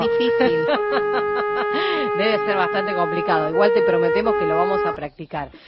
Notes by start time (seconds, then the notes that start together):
0.00 A#4
0.74 G#4
3.52 A#4
4.24 G#4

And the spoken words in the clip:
ser difícil. Debe ser bastante complicado. Igual te prometemos que lo vamos a practicar.